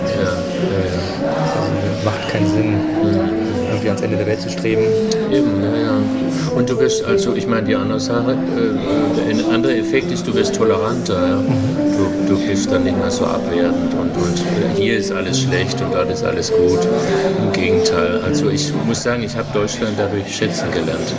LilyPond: \new Staff \with { instrumentName = "tuba" } { \time 4/4 \tempo 4 = 102 cis'4 fis4 cis'2 | dis'4 e'4 b4 cis'4 | a4 d'4 c'4 b8 a8 | g4 c'2 d'4 |
e'4 f8 g8 a8 f8 c'4 | d'4. c'8 b4 c'4 | f4 g4 c4 ais4 | a4 g4 a4 d4 | }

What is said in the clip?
Ja, ja, Also macht keinen Sinn, irgendwie ans Ende der Welt zu streben. Eben, ja, ja. Und du wirst also, ich meine, die andere Sache, äh, ein anderer Effekt ist, du wirst toleranter. Ja? Du, du bist dann nicht mehr so abwertend und, und hier ist alles schlecht und dort ist alles gut. Im Gegenteil. Also ich muss sagen, ich habe Deutschland dadurch schätzen gelernt.